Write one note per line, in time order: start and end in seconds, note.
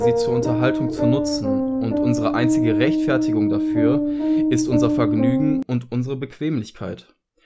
0.00 0.45 A#3
0.45 0.91 D#4
0.98 1.42 D4
1.42 1.89 C4
1.90 2.34 D4
2.34 3.75 D#4
3.75 4.19 D4
4.19 4.66 D#4
4.70 5.17 D4
5.17 5.62 C4